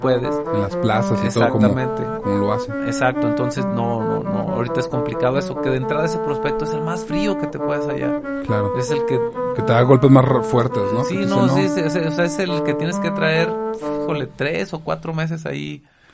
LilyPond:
\new Staff \with { instrumentName = "bassoon" } { \time 4/4 \tempo 4 = 135 c8 d8 e8 f8 g4 c4 | a4 b4 cis'4 d'4 | g4 a8 g8 fis8 e8 d8 e8 | fis8 d8 a2. |
d'4 d4 d'8 cis'8 b4 | ais4 b8 a8 gis4 a4 | b4 cis'4 d'2 | d4 g4 a4 d4 | }